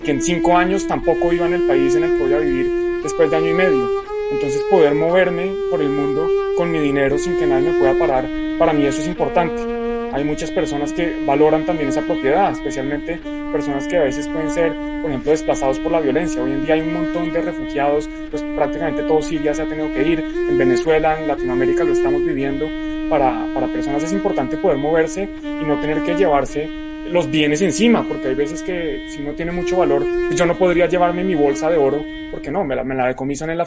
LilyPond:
\new Staff \with { instrumentName = "viola" } { \time 4/4 \tempo 4 = 59 e'4 f'2 g'4 | gis'4 g'2 f'4 | dis'4 ais4 dis'2~ | dis'4 d'2 dis'4~ |
dis'2 d'4 dis'4 | f'8 dis'8 f'4 dis'2~ | dis'4 d'4 dis'2~ | dis'4 f'4 dis'2 | }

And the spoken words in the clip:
que en cinco años tampoco viva en el país en el que voy a vivir después de año y medio. Entonces, poder moverme por el mundo con mi dinero sin que nadie me pueda parar, para mí eso es importante. Hay muchas personas que valoran también esa propiedad, especialmente personas que a veces pueden ser, por ejemplo, desplazados por la violencia. Hoy en día hay un montón de refugiados, pues prácticamente todo Siria se ha tenido que ir. En Venezuela, en Latinoamérica lo estamos viviendo. Para, para personas es importante poder moverse y no tener que llevarse los bienes encima, porque hay veces que si no tiene mucho valor, pues yo no podría llevarme mi bolsa de oro porque no, me la, me la decomisan en la